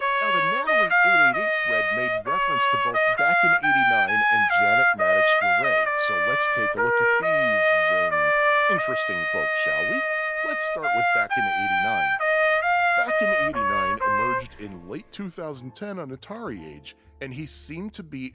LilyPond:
\new Staff \with { instrumentName = "trumpet" } { \time 4/4 \tempo 4 = 133 cis''4. dis''8 f''4 dis''4~ | dis''4 cis''4. dis''8 f''4 | g''4 gis''4 f''4 dis''4 | f''8 dis''8 d''2 ais'4 |
dis''2 d''4. dis''8~ | dis''1 | f''4 g''2 dis''4 | f''4 dis''4 cis''4 c''4 | }